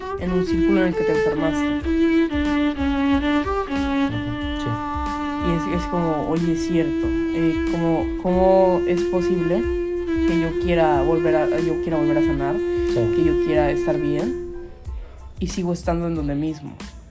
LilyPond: \new Staff \with { instrumentName = "viola" } { \time 4/4 \tempo 4 = 131 g'8 fis'8 e'4 a'4 d'4 | e'4 d'4 cis'4 d'8 g'8 | cis'4 d'2.~ | d'2 e'2~ |
e'2 f'2~ | f'2 e'4 f'4~ | f'2 e'4 f'4~ | f'1 | }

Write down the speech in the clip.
en un círculo en el que te enfermaste. Ujú, Sí. Y es, es como, oye, es cierto. eh, ¿cómo, ¿Cómo es posible que yo quiera volver a, yo quiera volver a sanar? Sí. Que yo quiera estar bien y sigo estando en donde mismo.